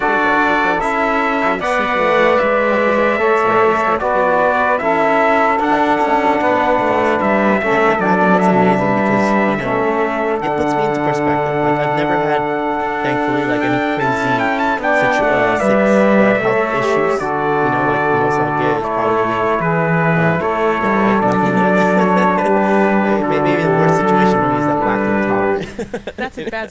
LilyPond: <<
  \new Staff \with { instrumentName = "trumpet" } { \time 4/4 \tempo 4 = 75 d''4 e''4 fis''4 e''4~ | e''4 d''4 e''4 fis''4~ | fis''4 e''4 d''8 e''4.~ | e''4 fis''2.~ |
fis''4 g''8 a''8 g''16 a''16 g''8 fis''8 e''8~ | e''4. d''2 cis''8~ | cis''8 b'4 cis''4 d''4 cis''8 | b'4 a'2 b'4 | }
  \new Staff \with { instrumentName = "saxophone" } { \time 4/4 a'2 d''2 | cis''4 b'4 a'2 | b'4. a'4. b'4 | a'1~ |
a'2~ a'8 d''4.~ | d''8 cis''4 a'2~ a'8~ | a'8 gis'4 a'2~ a'8 | g'4 fis'8 g'8 a'4. g'8 | }
  \new Staff \with { instrumentName = "trombone" } { \time 4/4 fis'4 e'4 b'2 | a'4 fis'4 e'4 d'4~ | d'4. cis'8 d'2 | cis'4 d'2.~ |
d'4. e'4 d'4 b'8~ | b'8 a'8 g'8 fis'2 e'8~ | e'2~ e'8 d'4.~ | d'1 | }
  \new Staff \with { instrumentName = "cello" } { \time 4/4 d'4 cis'4 b8 a8 gis4 | a4 b4 cis'4 d'8 cis'8 | b8 a8 g8 a8 fis4 g4 | a4 d2. |
d'4. cis'4 b8 a8 g8~ | g8 a4 d2 a8~ | a8 e4 a8 g8 fis4. | g4 d8 e8 fis8 d8 g4 | }
>>